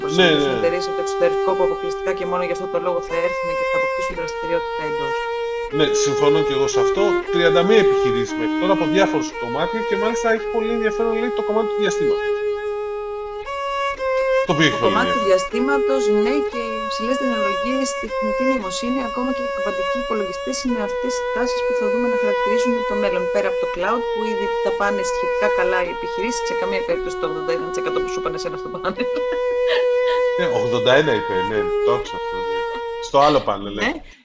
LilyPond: \new Staff \with { instrumentName = "violin" } { \time 4/4 \tempo 4 = 58 g'2. c''4 | ais'4. gis'4 g'16 f'16 g'4 | dis'4 ais'4 gis'2~ | gis'4 cis''8 c''8 cis''4 gis'4 |
cis''4. c''8 cis''2 | b'2. ais'4 | b'4 ais'4 fis'2 | b'2 ais'8 gis'8 ais'4 | }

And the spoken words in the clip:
προσεγγίσουν ναι. εταιρείες από το εξωτερικό που αποκλειστικά και μόνο για αυτό το λόγο θα έρθουν και θα αποκτήσουν δραστηριότητα εντός. Ναι, συμφωνώ και εγώ σε αυτό. 31 επιχειρήσεις μέχρι τώρα από διάφορους κομμάτια και μάλιστα έχει πολύ ενδιαφέρον λέει το κομμάτι του διαστήματος. Το οποίο έχει Το πολύ κομμάτι του ενδιαφέρον. διαστήματος, ναι, και οι υψηλές τεχνολογίες, τεχνητή νοημοσύνη, ακόμα και οι κβαντικοί υπολογιστές είναι αυτές οι τάσεις που θα δούμε να χαρακτηρίσουν το μέλλον. Πέρα από το cloud, που ήδη τα πάνε σχετικά καλά οι επιχειρήσεις, σε καμία περίπτωση το 81% που σου είπαν εσένα στο πάνελ. Ναι, 81 είπε, ναι, το άκουσα αυτό, ναι. Στο άλλο πάνελ, ναι. ναι.